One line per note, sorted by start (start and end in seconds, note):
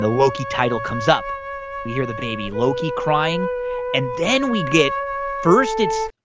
0.00 2.50 C#5
2.52 4.24 B4
4.24 5.46 C#5
5.46 6.08 A4